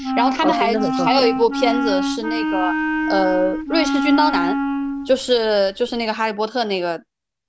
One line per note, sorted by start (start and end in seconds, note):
0.00 0.36 C4
0.41 0.72 A#3
0.72 1.45 C4
1.47 2.19 C#4
2.19 3.63 D#4
3.65 5.09 C#4